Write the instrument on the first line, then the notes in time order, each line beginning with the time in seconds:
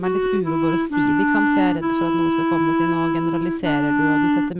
clarinet
0.00 F#4
0.43 E4
0.89 D4
1.79 E4
3.61 D4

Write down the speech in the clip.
meg litt uro bare å si det, ikke sant? for jeg er redd for at noen skal komme og si nå generaliserer du, og du setter